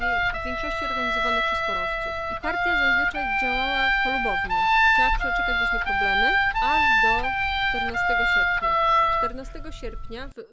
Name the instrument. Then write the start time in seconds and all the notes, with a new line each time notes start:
oboe
0.00 F5
0.32 E5
2.42 F5
3.13 G5
4.49 A5
5.19 F5
5.85 G5
6.54 A5
7.23 G5
7.93 F5
8.61 E5